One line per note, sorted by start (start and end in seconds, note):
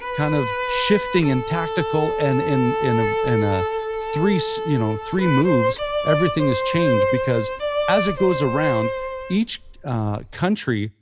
0.00 1.21 B4
1.23 5.17 A4
5.19 5.45 B4
5.45 5.75 C5
5.77 6.38 D5
6.38 7.59 C5
7.59 8.16 D5
8.16 9.37 C5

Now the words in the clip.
kind of shifting and tactical, and in in a in a three you know three moves, everything has changed because as it goes around, each uh, country